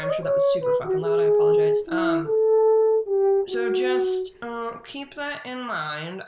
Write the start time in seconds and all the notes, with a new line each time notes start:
0.00 C#5
0.09 D#5
0.21 C#5
0.61 B4
0.84 F#4
1.01 G#4
1.87 E4
2.25 A4
3.06 G4
3.47 F#4